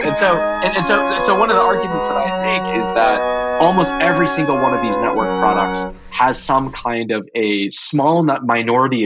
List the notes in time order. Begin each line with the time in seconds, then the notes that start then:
0.00 G#3 D#4 D#5 G#5
0.74 C#4 F4 C#5
1.13 B3
1.46 A#3 F#4 A#5
1.85 G#3 B4
2.23 F#3 C#5
2.61 A#4
2.96 B3 D#5 G#5
3.71 C#4 C#5
4.47 C#3 F4
4.82 B4
5.15 F#3 C#4 A#4 F#5